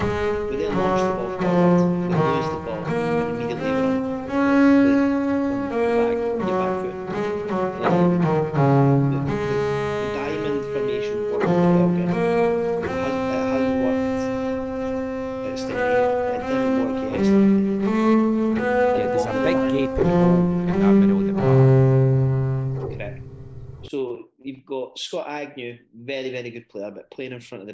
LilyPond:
\new Staff \with { instrumentName = "double bass" } { \time 4/4 \tempo 4 = 84 gis4 fis4 f4 dis4 | ais4 c'4 cis'2 | ais4 fis4 gis8 fis8 f8 dis8 | cis4 gis2. |
f4 ais4 c'2~ | c'2 b4 c'4 | g4 a4 b4 c'4 | f4 g4 c2 | }